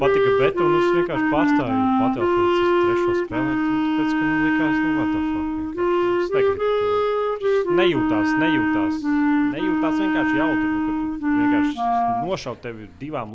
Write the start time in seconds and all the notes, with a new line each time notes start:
0.00 G4
0.53 F4
1.10 D#4
1.34 D4
1.64 C4
2.17 F4
3.29 D#4
5.74 F4
6.29 G4
6.56 G#4
7.40 G4
7.64 F4
7.90 D#4
9.00 D4
9.55 D#4
11.18 D4
11.73 A#3